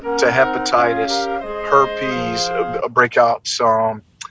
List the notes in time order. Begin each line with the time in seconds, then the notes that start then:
0.00 A#3 C#4 A#4 F#5
0.35 C4 D#4
0.70 C#4 F4 G#4 F5
1.05 G4 A#4
1.39 G#3 G#4 C5 D#5
2.10 F3 F5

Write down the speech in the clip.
to hepatitis, herpes, uh, breakouts, um,